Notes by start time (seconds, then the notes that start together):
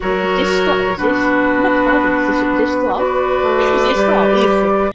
0.00 F#3 F#4 A#4 C#5
0.96 B3 D4 F#4 B4
2.95 F#4 B4 D5
3.42 A3
3.92 G3 G4